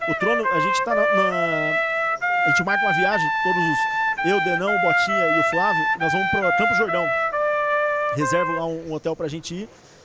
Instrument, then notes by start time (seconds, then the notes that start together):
trumpet
0.00 E5
0.19 D5
0.44 C5
0.89 D5
1.31 E5
2.21 F5
2.67 G5
3.11 A5
4.16 G5
4.66 F5
5.07 E5
5.52 A5
5.99 G5
6.41 F5
6.87 E5
7.32 D5
8.19 C5